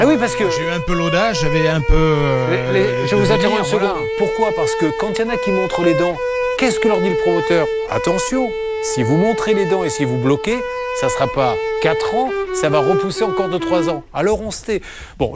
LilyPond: \new Staff \with { instrumentName = "violin" } { \time 4/4 \tempo 4 = 137 b'2 cis''4 b'4 | ais'2 b'2~ | b'4 a'2. | b'4 c''4 b'4 a'4~ |
a'2 b'4 a'4~ | a'1 | b'2 a'2 | g'8 fis'8 g'4 fis'4 e'4 | }